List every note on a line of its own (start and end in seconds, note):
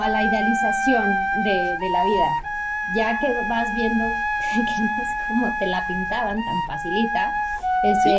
0.00 1.79 G5
1.79 2.40 A#5
2.43 6.37 G#5
6.37 6.67 A#5
6.68 7.59 G#5
7.60 8.17 F#5